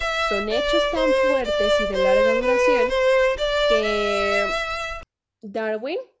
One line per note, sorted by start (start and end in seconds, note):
0.00 0.48 E5
0.50 0.94 D5
0.94 1.42 C5
1.44 1.92 D5
1.94 2.41 C5
2.41 2.88 B4
2.88 3.36 C5
3.38 3.82 D5
3.82 5.02 E5